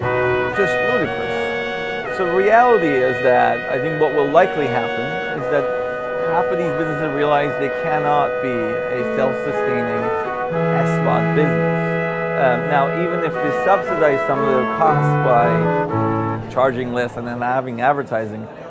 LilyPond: <<
  \new Staff \with { instrumentName = "trumpet" } { \time 4/4 \tempo 4 = 117 b'4 dis''4 fis''2 | dis''1~ | dis''8 fis''2 dis''4.~ | dis''1~ |
dis''1~ | dis''8 e''2.~ e''8~ | e''2 dis''4 e''4 | cis''4 b'2 a'4 | }
  \new Staff \with { instrumentName = "clarinet" } { \time 4/4 fis'4 b'4 cis''2 | b'1~ | b'8 cis''2 b'4.~ | b'1~ |
b'1~ | b'1~ | b'1 | a'2 gis'4 e'4 | }
  \new Staff \with { instrumentName = "trombone" } { \time 4/4 dis'4 fis'2.~ | fis'1~ | fis'1~ | fis'1~ |
fis'2~ fis'8 gis'4 a'8 | fis'8 gis'2.~ gis'8~ | gis'2 fis'4 e'4~ | e'4 fis'4 e'8 d'8 cis'4 | }
  \new Staff \with { instrumentName = "double bass" } { \time 4/4 b,4 b4 ais2 | b1~ | b8 ais2 b4.~ | b1~ |
b4. a4 gis4 b8~ | b8 e2.~ e8~ | e2 b4 gis4 | a4 d4 e4 a,4 | }
>>